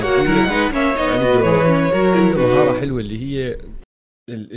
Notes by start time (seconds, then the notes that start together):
0.00 A#3 F#4 C#5 F#5
0.24 F#3 E4 A#4
0.47 G#3 D#4 B4
0.71 A#3 C#4 C#5 E5
0.95 B3 D#4 D#5
1.21 F#4 B4
1.42 E3 G#4 C#5
1.66 C#4
1.91 F#3 F#4 A#4
2.13 E4
2.35 B2 D#4 F#4 B4